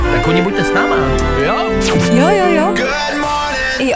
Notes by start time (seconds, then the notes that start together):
0.00 D4 F4 B4 F5
0.22 C4 E4 A4
0.47 B3 D4 G4 G5
0.74 F5
0.95 C4 E5
1.21 B3
1.44 A3 A4
1.67 G3
1.91 F3 D5
2.39 G3 B3 G4
2.64 F4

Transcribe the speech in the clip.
Tak oni buďte s náma. Jo? Jo, jo, jo. I